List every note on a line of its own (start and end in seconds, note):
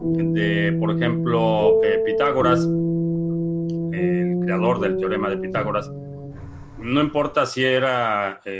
0.00 1.58 E3
1.60 2.39 A3
2.39 3.95 E3
3.95 4.74 F3
4.78 5.54 F#3
5.54 6.33 C#3